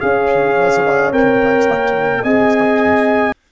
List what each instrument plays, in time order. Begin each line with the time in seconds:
0.00 tuba C#4, trombone G#4, horn C#5, trumpet F5
1.11 tuba C4, trombone A#4, trumpet G5
1.67 tuba A#3
2.22 tuba C4, trombone G#4, horn D#5, trumpet G#5